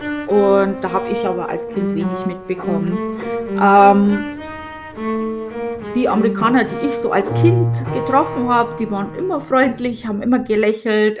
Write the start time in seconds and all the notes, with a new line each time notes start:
0.00 D4
0.29 C4
0.86 A#3
1.74 G3
2.01 F#3
2.62 G3
2.90 A3
3.22 A#3
3.46 G3
3.76 C4
4.09 D4
4.37 D#4
4.96 A3
5.51 A#3
5.80 G#3
6.12 G3
6.40 D#3
6.68 A#3
7.28 A#2
7.86 D#3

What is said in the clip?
Und da habe ich aber als Kind wenig mitbekommen. Ähm, die Amerikaner, die ich so als Kind getroffen habe, die waren immer freundlich, haben immer gelächelt.